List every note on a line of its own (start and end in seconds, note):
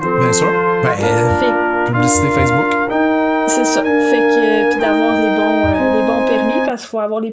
0.00 0.96 F3
0.00 0.49 C4
0.00 0.97 A4
0.00 0.95 C5
0.50 0.98 F4
0.99 1.94 A#3
0.99 1.92 D4
0.99 1.94 F4
0.99 1.93 A#4
1.92 2.89 D4
1.92 2.87 F4
1.92 5.75 A#4
1.92 2.89 F5
2.89 3.84 D#4
2.89 3.85 D#4
2.89 3.84 G5
3.84 4.79 A#3
3.84 4.80 D4
3.84 4.79 G#5
4.79 6.70 D#4
4.79 5.77 D#4
4.79 5.73 G5
5.73 6.70 C4
5.73 6.70 C5
5.73 6.68 G#5